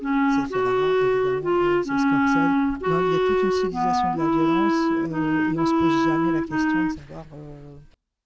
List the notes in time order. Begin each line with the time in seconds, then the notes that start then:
0.00 C#4
0.50 F#4
1.42 F4
1.84 C#4
2.80 F#4
3.71 B3
4.16 E4
5.09 D#4
5.54 E4
6.47 D#4